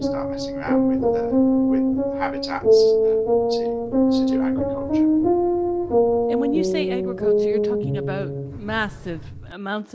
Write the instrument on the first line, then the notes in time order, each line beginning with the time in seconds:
tuba
0.00 C#4
0.67 C4
1.01 A#3
1.30 C4
1.95 C#4
2.63 A3
3.26 A#3
3.91 C4
4.57 C#4
4.89 D#4
5.24 F4
5.90 A#3
6.53 F#3
7.19 G#3
7.83 C#3